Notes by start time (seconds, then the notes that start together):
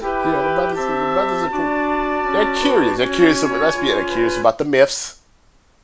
0.00 E4 G4 B4 G5
0.74 C4 E5 A5
1.49 D4 F#4 D5
2.23 C#4
2.59 B3
2.96 C#4 C#5 G#5
3.69 C#3 F4
4.08 B4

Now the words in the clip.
you know the brothers the brothers are cool. They're curious. They're curious. Let's be. They're curious about the myths.